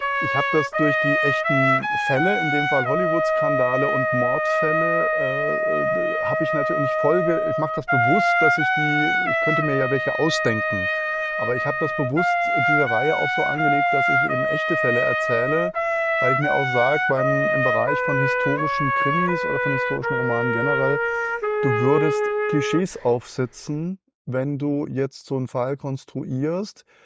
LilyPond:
\new Staff \with { instrumentName = "trumpet" } { \time 4/4 \tempo 4 = 84 cis''4 dis''4 e''8 gis''8 fis''4 | dis''1~ | dis''2. f''4 | fis''4 e''8 dis''2~ dis''8~ |
dis''4 f''4 fis''4 f''4 | dis''2 e''4 fis''4 | dis''4 b'4 cis''4 b'4 | ais'2 gis'2 | }